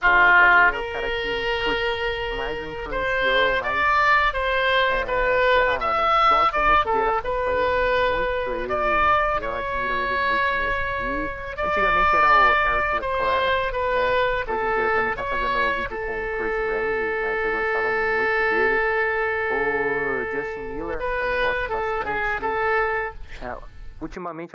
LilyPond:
\new Staff \with { instrumentName = "oboe" } { \time 4/4 \tempo 4 = 83 f'4 ais'2. | c''4 d''4 c''4 b'4 | e''4 d''8 a'8 b'2 | d''4 cis''2. |
d''2 c''4 b'4 | a'4 cis''4 a'2~ | a'1~ | a'4 b'4 a'8 gis'8 a'4 | }